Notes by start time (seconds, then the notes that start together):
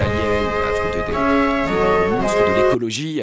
0.00 G#3 G#4 C5 D#5
1.11 C#4 C#5 E5
1.66 F#3 A4 D#5
2.09 F#5
2.20 G#3 G#4 C5 D#5
2.52 F#4